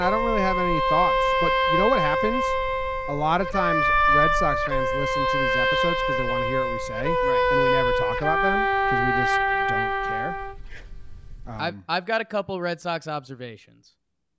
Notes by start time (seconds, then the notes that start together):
0.00 C5
3.52 D5
4.70 C5
7.04 B4
8.21 G4